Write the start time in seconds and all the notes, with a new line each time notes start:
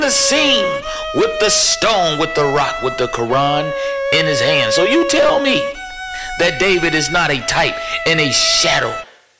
0.00 C#5
0.81 D#5
1.65 E5
3.29 C#5
5.74 F#5
7.40 E5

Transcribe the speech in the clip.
the scene with the stone, with the rock, with the Quran in his hand. So you tell me that David is not a type and a shadow